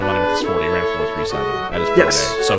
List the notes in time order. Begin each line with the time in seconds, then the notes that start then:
0.00 B3 D4 F#4 B4
0.24 G#4
0.42 A3 E4 A4 C#5
1.29 G#3 F#4 D#5
1.50 F#3
1.71 G#3 E4 B4 E5
2.15 A3 A4 C#5
2.37 F#4